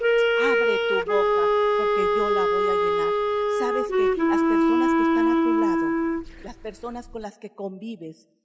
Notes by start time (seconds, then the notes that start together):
0.00 A#4
1.06 G#4
3.89 F#4
4.16 E4